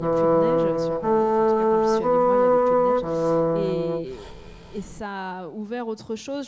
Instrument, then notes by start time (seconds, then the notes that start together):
bassoon
0.00 E3
1.01 A3
2.00 B3
3.01 E3